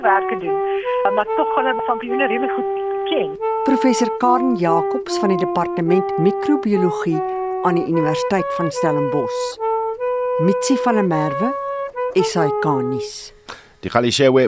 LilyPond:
\new Staff \with { instrumentName = "saxophone" } { \time 4/4 \tempo 4 = 146 fis'4 g'4 b'4 a'4~ | a'4 g'2.~ | g'16 a'2 f'4 g'8.~ | g'16 f'2 g'4.~ g'16~ |
g'16 gis'4 fis'2 b'8.~ | b'16 cis''4 b'2 a'8.~ | a'16 b'2~ b'8. cis''4~ | cis''4 b'8 a'8 gis'2 | }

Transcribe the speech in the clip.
werke doen, maar tog hulle sampioene regtig goed ken. Professor Karen Jacobs van die departement mikrobiologie aan die Universiteit van Stellenbosch. Mitsi van der Merwe, SAK nuus. Die Galishewe